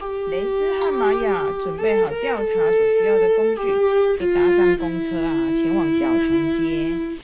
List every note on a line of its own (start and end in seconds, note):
0.00 1.78 G4
1.78 2.08 A4
2.09 2.37 A#4
2.37 3.56 A4
3.56 4.16 G4
4.19 4.78 F4
4.78 7.18 E4